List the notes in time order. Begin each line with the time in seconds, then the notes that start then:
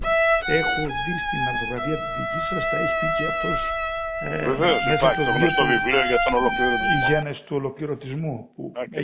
0.03 E5
0.42 F#5
0.88 G#5
1.76 E5
4.60 F5
5.04 G5
5.90 F5
6.36 G5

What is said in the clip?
έχω δει στην αρθογραφία τη δική σας τα έχει πει και αυτός. Ε, Βεβαίως, υπάρχει το γνωστό βιβλίο για τον ολοκληρωτισμό. Οι γέννε του ολοκληρωτισμού, που Ακριβώς.